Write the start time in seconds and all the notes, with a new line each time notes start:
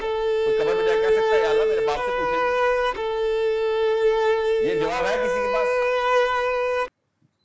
0.00 A4
1.96 B4
2.96 A4
4.90 B4